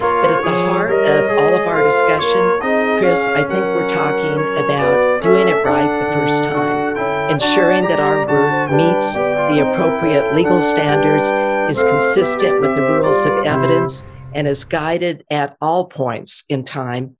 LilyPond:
<<
  \new Staff \with { instrumentName = "trumpet" } { \time 4/4 \tempo 4 = 138 cis''2 dis''2 | f''4 cis''4 dis''4 f''4 | fis''2 cis''4 d''4 | e''4 fis''2. |
g''4 a''4 ais''4 a''4 | g''1 | fis''4 g''2 f''4 | e''8 d''8 e''4 d''4 c''4 | }
  \new Staff \with { instrumentName = "horn" } { \time 4/4 ais'8 c''8 cis''2. | c''4 ais'4 gis'2 | ais'2. fis'4 | a'1~ |
a'4 d''2~ d''8 c''8 | b'4 d''4 c''8 ais'8 a'4~ | a'4 b'2 c''4 | g'4. c''4 b'8 g'4 | }
  \new Staff \with { instrumentName = "trombone" } { \time 4/4 f'4 gis'4 ais'4 gis'4 | f'2 dis'4 cis'4~ | cis'2. b4 | cis'4 d'2 fis'4 |
e'4 fis'4 g'4 fis'4 | d'4 g'8 f'8 dis'8 e'4. | d'2. c'4 | g'2 f'4 e'4 | }
  \new Staff \with { instrumentName = "tuba" } { \time 4/4 ais4 f4 g4 gis4 | a4 ais4 c'4 cis'4 | fis2. b4 | a4 d'4 d4 d'4 |
cis'4 d'4 g4 d4 | g4 b4 c'4 cis'4 | d'4 g2 a4 | b4 c'4 g4 c4 | }
>>